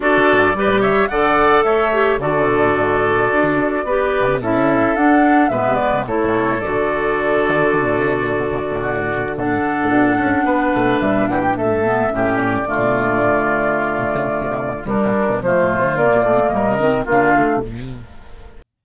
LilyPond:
<<
  \new Staff \with { instrumentName = "flute" } { \time 4/4 \tempo 4 = 109 d''4. e''8 fis''4 e''4 | d''1 | e''4 fis''4 e''8 d''8 cis''4 | d''1~ |
d''4 fis''2. | e''8 fis''16 g''16 e''4. d''4.~ | d''2. ais'4 | c''4 d''4 dis''4 f''4 | }
  \new Staff \with { instrumentName = "oboe" } { \time 4/4 a'4 b'8 cis''8 d''4 cis''4 | a'2. b'4 | a'2 b'4 a'4~ | a'1 |
fis'4 a'2 b'4~ | b'8 g'8 a'4 g'4 f'4~ | f'2. d'4 | f'2 ais'4 f'4 | }
  \new Staff \with { instrumentName = "clarinet" } { \time 4/4 fis'4 g'4 a'4. g'8 | fis'2. g'4 | e'4 d'4 b4 e'4 | fis'1~ |
fis'4 d'2.~ | d'4. b8 cis'4 a4~ | a2. g4 | a4 ais4. c'8 d'4 | }
  \new Staff \with { instrumentName = "bassoon" } { \time 4/4 d'4 g4 d4 a4 | d2 d'4 b4 | cis'4 d'4 gis4 a4 | d1~ |
d2 d'8 cis'8 b8 a8 | g8 e8 a4 a,4 d4~ | d2. g4 | f4 ais8 a8 g8 dis8 ais8 a8 | }
>>